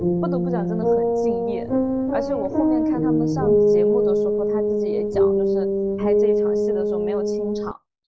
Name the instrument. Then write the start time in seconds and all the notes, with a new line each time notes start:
tuba
0.00 F3
0.81 A#3
1.69 C4
2.08 C#4
2.53 D#4
2.94 D#3
3.40 G#3
5.13 G3
5.98 G#3